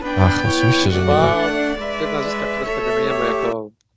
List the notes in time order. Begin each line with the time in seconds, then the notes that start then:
0.00 B3 D4 B4 G5
0.44 E4 C#5
0.88 A3 F#4 D5 F#5
1.32 D4
1.77 G#3 B4 E5
2.63 A3 A4 C#5
3.08 G4